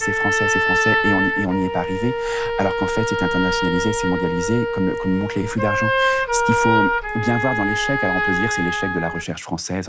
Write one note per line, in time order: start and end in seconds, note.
0.00 1.46 A4
1.49 5.57 A#4
5.57 6.27 C5
6.27 7.01 A#4
7.02 9.24 G#4